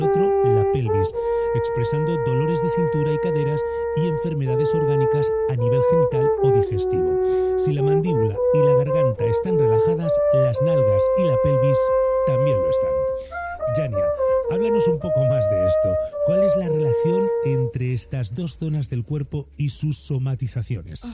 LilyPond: \new Staff \with { instrumentName = "horn" } { \time 4/4 \tempo 4 = 108 g'4. a'8 ais'2~ | ais'1 | a'2 b'4 a'8 g'8 | fis'2 g'8 a'8 b'4 |
c''8 ais'8 a'4 d''4 c''4~ | c''1 | f''8 dis''8 d''8 c''8 ais'4 dis''4~ | dis''4 d''4 ais'2 | }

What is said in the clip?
otro, la pelvis, expresando dolores de cintura y caderas y enfermedades orgánicas a nivel genital o digestivo. Si la mandíbula y la garganta están relajadas, las nalgas y la pelvis también lo están. Jania, háblanos un poco más de esto. ¿Cuál es la relación entre estas dos zonas del cuerpo y sus somatizaciones?